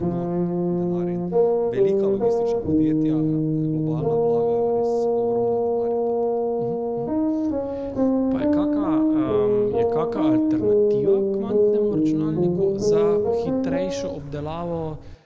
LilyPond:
\new Staff \with { instrumentName = "tuba" } { \time 4/4 \tempo 4 = 136 f2. ais4 | g4 ais4 dis2~ | dis4 ais2.~ | ais1 |
dis'4 cis'4 c'4 d'4 | dis'4 gis4 ais4 dis'4 | gis4 g4 gis4 dis4 | f8 g8 gis4 ais8 c'8 cis'4 | }